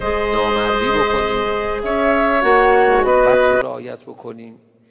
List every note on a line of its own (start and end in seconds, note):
0.00 1.83 G#3
0.00 2.41 G#4
0.00 1.81 C5
0.00 1.81 D#5
1.82 2.43 C#4
1.82 3.05 C#5
1.82 2.41 E5
2.41 3.03 A#3
2.41 3.61 F#4
2.41 3.02 F#5
3.03 3.61 B3
3.03 3.61 B4
3.03 3.61 D#5